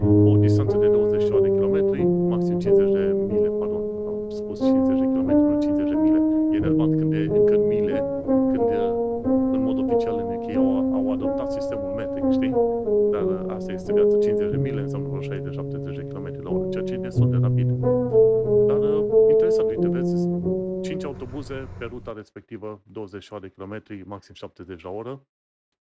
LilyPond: \new Staff \with { instrumentName = "tuba" } { \time 4/4 \tempo 4 = 91 gis,4 gis4 g4 f4 | g4 gis2 c'4 | d'4 dis'4 dis4 gis4 | cis'8 c'8 ais4 c'4 ais4 |
c'4 cis'4. c'8 ais8 gis8 | fis4 gis4 cis2~ | cis4 fis4 b,4 b8 a8 | gis4 a4 f4 fis4 | }